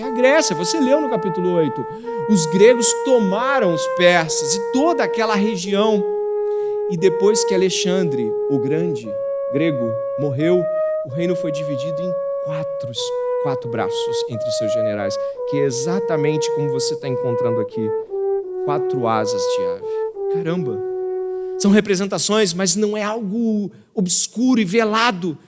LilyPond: \new Staff \with { instrumentName = "horn" } { \time 4/4 \tempo 4 = 88 a'2. ais'4~ | ais'4 c''4~ c''16 ais'4.~ ais'16~ | ais'16 gis'2 ais'4 gis'8.~ | gis'4~ gis'16 cis''2 dis''8.~ |
dis''16 cis''2~ cis''8. b'4 | ais'4 dis''4 cis''8 b'8 ais'4~ | ais'4 b'4 a'8 g'8 fis'4 | b'4 a'8 g'8 fis'2 | }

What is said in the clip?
É a Grécia, você leu no capítulo 8 os gregos tomaram os persas e toda aquela região. E depois que Alexandre, o grande grego, morreu, o reino foi dividido em quatro, quatro braços entre seus generais, que é exatamente como você está encontrando aqui quatro asas de ave. Caramba! São representações, mas não é algo obscuro e velado.